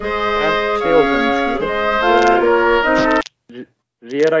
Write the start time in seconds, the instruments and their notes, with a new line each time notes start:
0.00 bassoon G#3, clarinet G#4, oboe C5, flute D#5
0.79 bassoon C#4, oboe C#5, flute F5
1.59 bassoon G#3, oboe C5
1.65 flute D#5
1.99 bassoon A3, clarinet F4, flute F5
2.39 bassoon A#3, oboe A#4, flute C#5
2.82 bassoon C4, clarinet D#4, flute D#5
3.03 oboe A4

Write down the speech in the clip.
Ben şey olacağını düşünüyorum. E, Riera